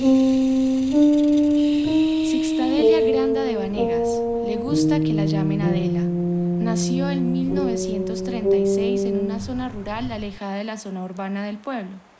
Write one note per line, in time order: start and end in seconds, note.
0.00 0.91 C4
0.91 1.85 D4
1.85 2.77 D#4
2.77 3.71 A3
3.76 4.67 A#3
4.67 5.61 D#3
5.62 7.49 F3
7.50 8.42 F#3
8.42 9.36 G3